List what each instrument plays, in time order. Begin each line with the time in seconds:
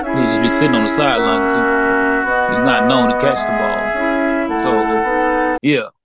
0.00 bassoon C#4, clarinet E4, oboe G#4, flute E5
1.13 bassoon A#3, clarinet C#4, oboe F#4
2.23 bassoon B3, clarinet B3, flute D#5
3.34 bassoon G#3, oboe G#4, flute E5
3.93 bassoon C#4, clarinet E4
4.48 bassoon A3, oboe A4, flute F#5
5.02 bassoon B3, clarinet D#4